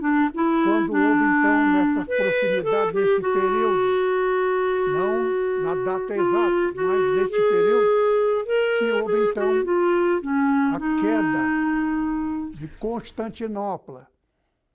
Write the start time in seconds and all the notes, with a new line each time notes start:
0.00 D4
0.34 E4
0.89 D4
2.07 B4
2.63 A4
2.93 G4
3.20 F#4
6.15 F4
6.74 F#4
7.29 G#4
8.45 A#4
9.04 G#4
9.37 F#4
9.64 F4
10.21 C#4
10.77 D#4